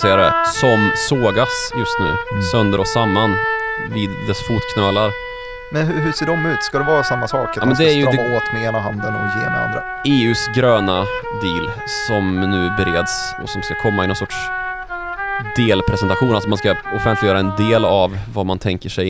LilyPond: \new Staff \with { instrumentName = "oboe" } { \time 4/4 \tempo 4 = 107 e'4 a'4 b'4 ais'4 | b'4 a'2 b'4~ | b'2~ b'8 a'8 gis'4 | fis'4 e'8 fis'8 gis'2 |
fis'2 gis'4 fis'8 b'8 | ais'4 gis'4 fis'2 | gis'4. fis'4 f'8 g'8 gis'8 | ais'4. gis'8 g'4 dis'4 | }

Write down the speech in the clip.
säga det, som sågas just nu, Mm. sönder och samman vid dess fotknölar. Men hur, hur ser de ut? Ska det vara samma sak? Att Ja, de ska strama det- åt med ena handen och ge med andra? EUs gröna deal som nu bereds och som ska komma i någon sorts delpresentation, alltså man ska offentliggöra en del av vad man tänker sig